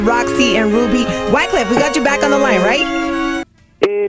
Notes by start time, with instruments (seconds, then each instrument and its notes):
0.00 cello C#4, viola F4, violin G#4 C#5
0.68 cello C4, viola D#4, violin D#5
1.05 viola G#4
1.35 cello A#3, viola A#4, violin C#5 F#5
2.06 cello G#3, viola G#4, violin C5 D#5
2.44 viola F#4
2.73 cello C#4, viola E4, violin C#5 F5
3.12 violin F#5